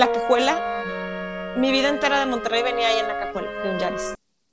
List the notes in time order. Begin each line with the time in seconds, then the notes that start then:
0.00 A#3 A#4 C#5 F5
0.43 G#3
0.83 F#3 D#5
1.65 G#3 G#4 C5
2.49 C#3 C#5 F5
3.34 G#3 C5 D#5
3.73 F#4